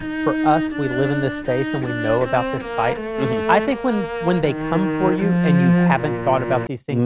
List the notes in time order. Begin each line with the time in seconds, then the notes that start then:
0.00 D#4
0.70 D4
1.46 D#4
1.85 D4
2.24 C4
2.60 A#3
2.96 A3
3.69 A#3
4.45 D#3
5.20 F3
5.95 A#2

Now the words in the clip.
for us, we live in this space and we know about this fight. Mhm. I think when when they come for you and you haven't thought about these things